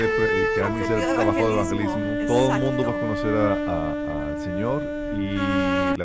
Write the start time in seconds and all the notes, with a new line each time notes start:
0.01 A4
0.64 E4
1.85 D4
5.37 C#4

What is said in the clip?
de predicar ni de trabajo de evangelismo. Todo el mundo va a conocer a- a- al Señor y la